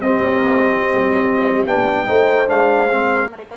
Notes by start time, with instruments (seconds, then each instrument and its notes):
0.00 tuba C4, trombone C4, horn G4, trumpet D#5
1.66 tuba B3, trombone D4, trumpet G5
2.06 tuba A3, trombone D#4, horn C5
2.46 tuba G#3, trombone D4, trumpet F5
2.91 trombone C4